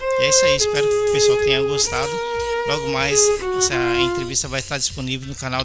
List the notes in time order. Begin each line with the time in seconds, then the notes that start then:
0.00 C5
0.59 G#4
1.85 A#4
3.08 G#4
3.41 F#4
3.71 F4